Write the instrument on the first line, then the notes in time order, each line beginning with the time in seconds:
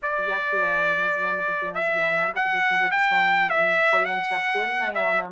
trumpet
0.02 D5
1.74 E5
2.35 F#5
2.91 G5
3.49 E5
4.05 F#5
4.94 E5